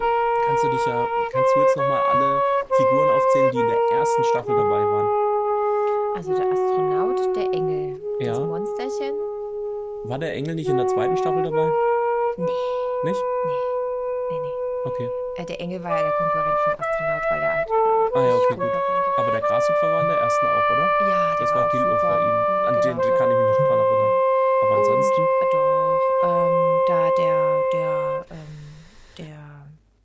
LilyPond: \new Staff \with { instrumentName = "saxophone" } { \time 4/4 \tempo 4 = 68 ais'4. c''8 cis''4 c''4 | ais'4 gis'2 fis'4~ | fis'4 gis'2. | fis'4 ais'4 b'2~ |
b'2 d''4 e''4 | a'8 b'8 cis''4 d''2~ | d''2 c''2~ | c''1 | }